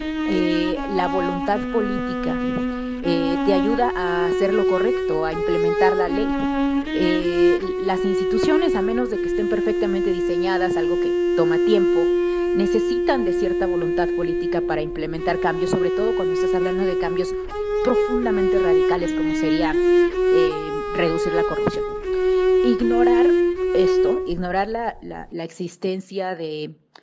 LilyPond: \new Staff \with { instrumentName = "viola" } { \time 4/4 \tempo 4 = 79 dis'4 cis'4 b2 | cis'4 fis'2 gis'4 | cis'4 dis'8 f'8 fis'2 | f'1~ |
f'1 | fis'2. gis'4 | fis'4 dis'4 f'8 fis'8 gis'4~ | gis'4 fis'4 f'4 fis'4 | }